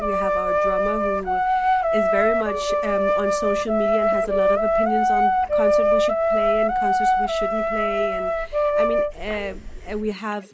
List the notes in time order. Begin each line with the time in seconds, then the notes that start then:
0.00 D5
1.24 F#5
1.82 E5
2.44 D5
3.66 E5
4.28 D5
4.56 E5
4.85 F#5
5.48 D5
6.09 E5
6.68 F#5
7.27 E5
8.52 D5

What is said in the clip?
We have our drummer who is very much um, on social media and has a lot of opinions on concert we should play and concerts we shouldn't play. And I mean, uh, uh, we have.